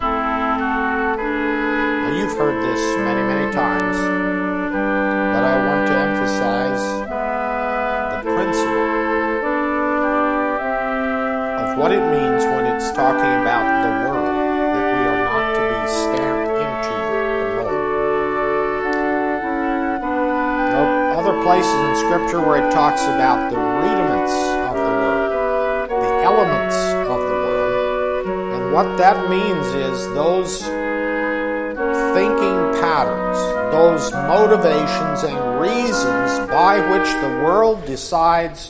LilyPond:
<<
  \new Staff \with { instrumentName = "flute" } { \time 4/4 \tempo 4 = 51 a'4 b'4 c''4 d''4 | b'2 e''4 c''4 | d''4 e''4 fis''4 g''4 | fis''4 e''2 d''4 |
fis''4. g''8 a''4 g''4 | fis''4 e''4 fis''8 e''8 d''4 | cis''2 b'4 cis''4 | dis''4 cis''4 b'4 ais'4 | }
  \new Staff \with { instrumentName = "oboe" } { \time 4/4 e'8 fis'8 gis'4 a'2 | g'2 b'4 a'4~ | a'8 g'4. a'4 g'4 | d''2 cis''4 a'4~ |
a'4 b'4 cis''4 b'4 | a'8 b'8 ais'8 b'8 cis''4 b'4 | ais'2 gis'4 fis'8 e'8 | dis'8 f'8 fis'8 e'8 dis'8 f'8 g'4 | }
  \new Staff \with { instrumentName = "clarinet" } { \time 4/4 c'4 d'4 e'4 d'4~ | d'2 b4 e'4 | d'4 c'2 d'8 e'8 | fis'8 g'8 a'8 e'8 a'8 g'8 fis'4~ |
fis'8 e'8 d'4 e'4 d'8 e'8 | fis'4 g'4 fis'2~ | fis'2 dis'4 cis'4 | fis8 gis8 ais4 b8 cis'8 dis'4 | }
  \new Staff \with { instrumentName = "bassoon" } { \time 4/4 a2~ a8 g8 fis4 | g2 gis4 a4 | b4 c'4 a4 b8 cis'8 | d'4 a2 d4 |
d'8 cis'8 b4 a4 b8 cis'8 | d'4 cis'8 b8 ais8 fis8 b4 | fis2 gis4 ais4 | b4 fis4 gis4 dis4 | }
>>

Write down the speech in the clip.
Now, you've heard this many, many times, but I want to emphasize the principle of what it means when it's talking about the world, that we are not to be stamped into the mold. There are other places in Scripture where it talks about the rudiments of the world. the elements of the world. And what that means is those thinking patterns, those motivations and reasons by which the world decides